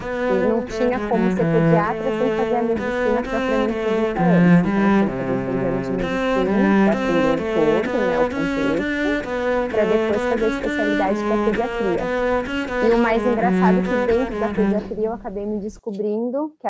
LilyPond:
\new Staff \with { instrumentName = "cello" } { \time 4/4 \tempo 4 = 130 b4. a8 gis8 fis8 e4 | a2 b4 c'4 | a4 f4 g4 c4~ | c4 c'4 g4 c'4 |
a4 b4 cis'4 d'4 | b4 a4 b8 cis'8 d'4 | gis4 ais4 b4 cis'8 b8 | ais8 gis8 fis4 b8 ais8 gis8 g8 | }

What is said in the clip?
E não tinha como ser pediatra sem fazer a medicina propriamente dita antes. Então, eu tinha que fazer os seis anos de medicina para aprender o todo, né, o contexto, para depois fazer a especialidade que é a pediatria. E o mais engraçado é que dentro da pediatria eu acabei me descobrindo, que é